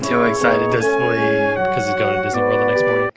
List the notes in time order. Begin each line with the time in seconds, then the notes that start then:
0.00 C#4 E4 G#4 C#5
0.40 B3 D#4
0.79 A3 C#4 C#5 G#5
1.16 G#3
1.56 F#3 F#4 F#5
2.32 B3 B4 D5
2.72 G4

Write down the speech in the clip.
too excited to sleep because he's going to Disney World the next morning?